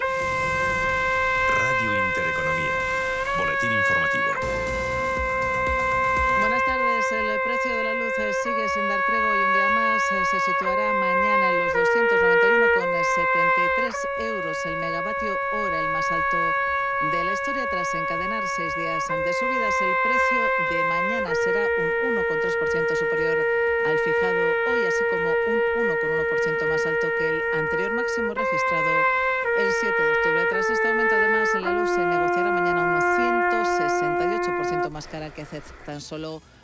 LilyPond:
\new Staff \with { instrumentName = "trumpet" } { \time 4/4 \tempo 4 = 55 c''2. cis''4 | c''2.~ c''8. cis''16~ | cis''4.~ cis''16 c''4 ais'4 c''16~ | c''8. cis''2.~ cis''16~ |
cis''4. c''2 ais'8~ | ais'1~ | ais'2 c''4 ais'4 | a'4 f'2. | }